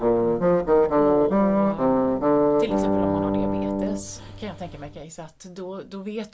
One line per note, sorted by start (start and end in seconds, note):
0.00 0.40 A#2
0.40 0.62 F3
0.66 0.88 D#3
0.89 1.29 D3
1.29 1.74 G3
1.76 2.19 C3
2.19 2.64 D3
2.67 4.02 G2